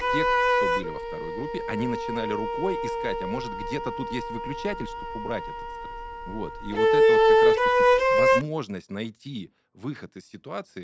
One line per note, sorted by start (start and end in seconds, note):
0.00 0.82 B4
0.82 6.74 A#4
6.76 7.56 A4
7.56 7.99 B4
7.99 8.41 C5